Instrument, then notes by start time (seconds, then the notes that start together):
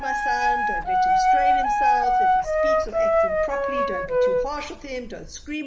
flute
0.00 G#5
0.84 F#5
1.63 G#5
2.02 F#5
2.44 D#5
2.91 E5
3.28 D#5
3.49 C#5
4.08 B4